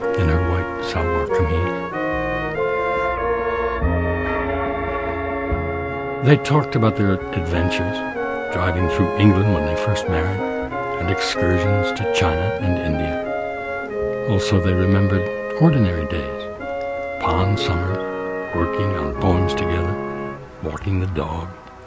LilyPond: <<
  \new Staff \with { instrumentName = "trumpet" } { \time 4/4 \tempo 4 = 94 ais'4. c''8 cis''4 dis''4 | f''4 cis''4 dis''4 f''4~ | f''2.~ f''16 fis''8 gis''16~ | gis''8. fis''4 gis''2 fis''16~ |
fis''8. f''4 dis''8 f''8 g''4 gis''16~ | gis''16 g''8 f''4 dis''2~ dis''16~ | dis''2 f''2 | dis''2 cis''2 | }
  \new Staff \with { instrumentName = "horn" } { \time 4/4 f'2 ais'4 c''8. ais'16 | c''4 ais'4 gis'2~ | gis'1~ | gis'8. cis''2 c''4 ais'16~ |
ais'8. gis'8 ais'8 c''4 cis''4 dis''16~ | dis''4~ dis''16 cis''8 c''2~ c''16~ | c''2 cis''4 f'4 | ais'4 gis'8 fis'8 f'2 | }
  \new Staff \with { instrumentName = "trombone" } { \time 4/4 cis'4. c'8 ais8 cis'8 fis'4 | f'2 dis'4 cis'4~ | cis'2.~ cis'8. dis'16~ | dis'8. cis'8 dis'8 f'4 dis'4 cis'16~ |
cis'16 dis'8 f'8 fis'8 gis'4 ais'4 gis'16~ | gis'1~ | gis'2. cis'4~ | cis'4 c'4 gis2 | }
  \new Staff \with { instrumentName = "tuba" } { \time 4/4 ais4. gis8 fis8 f8 dis4 | a4 ais4 c'4 cis'4~ | cis'8. cis2 cis'4 c'16~ | c'8. ais4 gis2 ais16~ |
ais16 c'8 cis'4 c'4 ais4 c'16~ | c'8. cis'4 gis2~ gis16~ | gis2 cis'4 ais8 gis8 | fis4 gis4 cis2 | }
>>